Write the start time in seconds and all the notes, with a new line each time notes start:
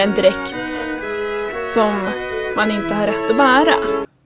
0.00 F#3 C#4 A#4 F#5
0.51 B3 D#4 B4
0.76 A#3
0.98 G#3 G#4 E5
1.51 A#3 F#4 C#5
2.02 B3 B4 D#5
2.29 A3
2.53 G#3 E4 E5
2.78 E3
3.04 A3 A4 C#5
3.54 C#4 E4 A4
3.83 G#3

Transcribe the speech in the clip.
en dräkt som man inte har rätt att bära.